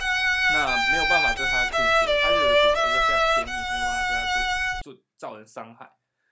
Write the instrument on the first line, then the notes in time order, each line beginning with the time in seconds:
violin
0.00 F#5
0.66 G5
1.36 F#5
1.72 E5
2.06 D5
2.75 E5
3.47 F#5